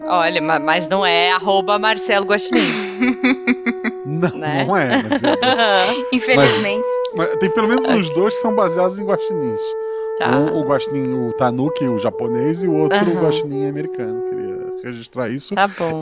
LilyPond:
\new Staff \with { instrumentName = "horn" } { \time 4/4 \tempo 4 = 129 dis'2 gis'4 fis'4~ | fis'1~ | fis'2.~ fis'16 b'8.~ | b'4~ b'16 a'4 b'4 a'8.~ |
a'4~ a'16 b'2 a'8.~ | a'1~ | a'4 b'4 a'4 g'4 | a'4 g'8 fis'2~ fis'8 | }